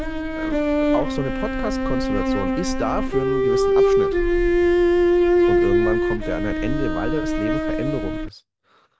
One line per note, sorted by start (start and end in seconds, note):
0.00 0.51 D#4
0.51 1.03 D4
1.03 3.10 C4
3.10 4.12 G4
4.12 6.19 F4
6.19 8.26 D#4